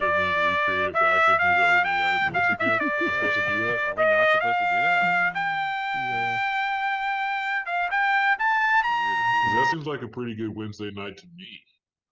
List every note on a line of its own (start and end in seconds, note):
0.00 0.93 D5
0.93 1.38 E5
1.38 1.84 F5
1.84 2.30 G5
2.33 2.57 F5
2.59 2.79 E5
2.79 3.95 D5
3.96 4.40 D#5
4.40 5.33 F5
5.34 7.66 G5
7.66 7.89 F5
7.90 8.37 G5
8.38 8.83 A5
8.83 9.74 A#5